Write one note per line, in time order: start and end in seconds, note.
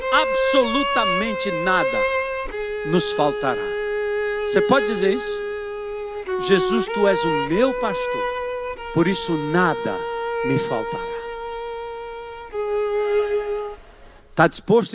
0.00 0.62 C5
0.62 1.23 C#5
1.23 2.48 C5
2.51 6.26 G#4
6.26 6.86 F#4
6.86 7.49 A#4
7.51 8.76 B4
8.76 12.50 A#4
12.50 13.75 G#4